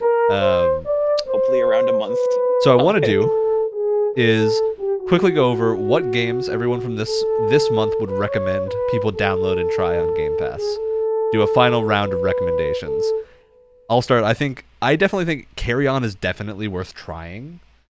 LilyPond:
\new Staff \with { instrumentName = "horn" } { \time 4/4 \tempo 4 = 145 ais'4 c''4 d''4 c''4~ | c''4 b'2 a'4~ | a'4 gis'4 a'4. g'8 | fis'1~ |
fis'4 a'2~ a'8 b'8 | cis''4 b'4 a'2~ | a'4. gis'8 a'2~ | a'4 b'2 a'4 | }